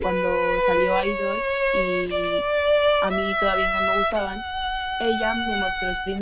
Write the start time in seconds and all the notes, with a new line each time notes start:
0.02 B4
1.03 C#5
2.10 D5
3.10 E5
4.15 F#5